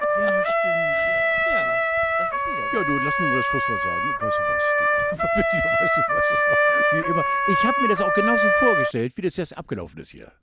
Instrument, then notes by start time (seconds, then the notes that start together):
trumpet
0.00 D5
0.44 E5
2.31 C#5
4.20 D5
5.18 E5
6.08 D5
7.02 C#5
7.96 D5